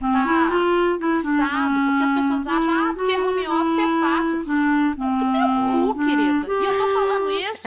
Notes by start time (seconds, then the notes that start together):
0.01 C4
0.25 E4
0.49 F4
0.99 E4
1.23 D4
1.50 C#4
2.46 E4
2.95 F#4
3.46 E4
4.45 D4
4.96 C4
5.94 D4
6.46 G4